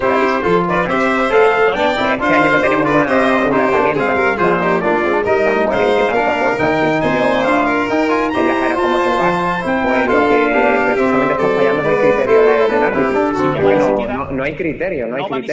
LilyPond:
<<
  \new Staff \with { instrumentName = "trumpet" } { \time 4/4 \tempo 4 = 137 c''4. d''8 e''4 f''4 | g''4 f''4 c''8 d''8 dis''4 | c''4 f''4 c''4 d''4 | dis''4 f''2 g''4 |
gis''4 f''4 g''8 gis''8 ais''4 | a''2 g''4 f''4~ | f''4 e''4 d''2 | c''4 b'4 a'4 g'4 | }
  \new Staff \with { instrumentName = "violin" } { \time 4/4 g'4 a'8 b'8 c''2 | d''4 c''4. b'8 c''4 | g'4 gis'8 ais'8 gis'8 g'8 f'4 | ais'4 c''4 ais'2 |
c''4. ais'4. c''4~ | c''2~ c''8 ais'8 a'4 | g'2 a'4 b'4 | a'4. g'4 fis'8 d'4 | }
  \new Staff \with { instrumentName = "trombone" } { \time 4/4 e'4 f'4 g'4 a'4 | d'8 e'8 f'4 g'8 f'8 g'4 | dis'8 d'8 c'4 f'8 dis'8 d'8 c'16 d'16 | dis'2 d'4 dis'4~ |
dis'4 f'4 dis'8 f'8 g'4 | f'2 e'4 f'4 | d'4 c'2 b4 | e'8 fis'16 e'16 d'8 e'8 d'8 c'8 b4 | }
  \new Staff \with { instrumentName = "tuba" } { \time 4/4 c'4 f4 c'4 a4 | b8 c'8 d'4 dis'8 d'8 c'4~ | c'8 ais8 gis8 g8 f4 ais8 gis8 | g4 gis4 ais4 dis4 |
c'4 d'4 dis'4 e'4 | f'4 f4 c'4 d'4 | b4 c'4 fis4 gis4 | a4 b8 c'8 d'8 d8 g4 | }
>>